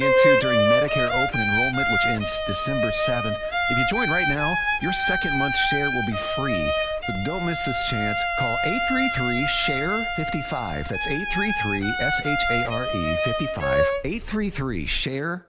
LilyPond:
\new Staff \with { instrumentName = "violin" } { \time 4/4 \tempo 4 = 137 c''4 d''4 dis''8 f''8 g''4 | f''4 dis''2. | f''4 g''4 gis''4 g''4~ | g''2 dis''2 |
f''1~ | f''1~ | f''4 gis''2 fis''4 | f''4 dis''2 cis''4 | }